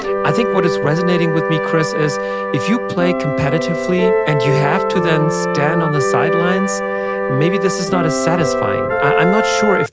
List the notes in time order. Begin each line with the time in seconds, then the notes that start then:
0.00 G3 G4 B4 D5
2.97 C4 C5 E5
3.45 B3
3.97 A3 A4
4.43 G3
4.92 F3 D5
5.91 G3 G4 B4
7.88 C4 C5 E5
8.39 B3
8.88 A3 A4 F5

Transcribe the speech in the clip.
I think what is resonating with me, Chris, is if you play competitively and you have to then stand on the sidelines, maybe this is not as satisfying. I, am not sure if